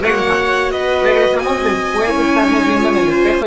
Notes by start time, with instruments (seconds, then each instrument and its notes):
0.00 double bass A#3, viola F#4 C#5, violin F#5
0.71 double bass B3, viola B4, violin D#5
1.38 double bass C4, viola D#5, violin G#5
2.06 double bass C#4, viola E4 C#5
2.42 viola D#4
2.78 viola F4
3.09 viola C5